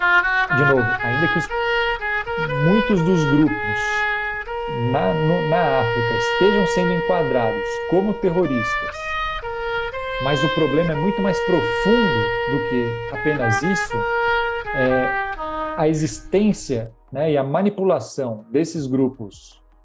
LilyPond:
\new Staff \with { instrumentName = "oboe" } { \time 4/4 \tempo 4 = 121 f'8 fis'8 f'8 fis'8 gis'4 ais'4 | gis'8 ais'8 b'4 ais'4 gis'4~ | gis'4 ais'2.~ | ais'1~ |
ais'4 d''4 dis''4 ais'4 | c''2 ais'2~ | ais'2~ ais'8 gis'8 g'8 gis'8 | ais'4. gis'8 g'4 dis'4 | }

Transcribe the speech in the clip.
de novo, ainda que os, muitos dos grupos na, no, na África estejam sendo enquadrados como terroristas, mas o problema é muito mais profundo do que apenas isso, é a existência né, e a manipulação desses grupos